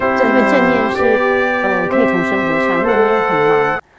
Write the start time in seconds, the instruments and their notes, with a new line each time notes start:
0.00 tuba C4, trombone E4, horn G4, trumpet C5
0.94 tuba B3, trombone G4, trumpet D5
1.88 tuba C4, horn C5, trumpet E5
2.84 tuba A3, trombone A4, trumpet F#5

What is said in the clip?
因为正念是呃可以从生活上，如果你也很忙。